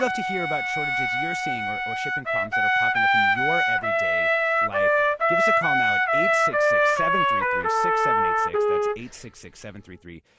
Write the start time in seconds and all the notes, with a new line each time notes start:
0.00 F#5
2.25 E5
2.51 F#5
2.94 G5
3.36 F#5
3.82 E5
4.72 D5
5.19 E5
5.62 F#5
6.07 E5
6.52 D5
6.96 C#5
7.40 B4
7.63 A4
8.53 G#4